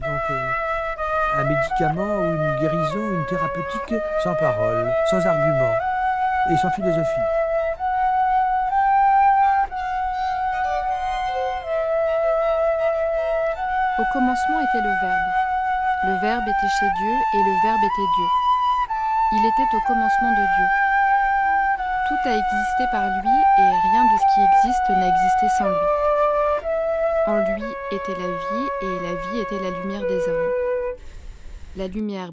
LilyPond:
\new Staff \with { instrumentName = "flute" } { \time 4/4 \tempo 4 = 62 e''4 dis''8 e''16 fis''16 dis''4 cis''4 | dis''4 e''4 fis''4 e''4 | fis''4 g''4 fis''2 | e''2 fis''2~ |
fis''4 g''8 a''4 b''4 a''8~ | a''8 g''2 fis''4. | g''8 a''8 g''8 fis''4 d''4 e''8~ | e''8 cis''2~ cis''8 b'4 | }